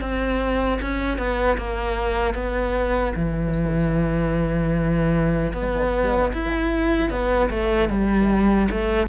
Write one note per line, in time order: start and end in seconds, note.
0.00 0.79 C4
0.81 1.17 C#4
1.17 1.57 B3
1.57 2.34 A#3
2.34 3.13 B3
3.15 5.52 E3
5.53 6.32 B3
6.33 7.10 E4
7.10 7.49 B3
7.49 7.89 A3
7.89 8.68 G3
8.71 9.07 A3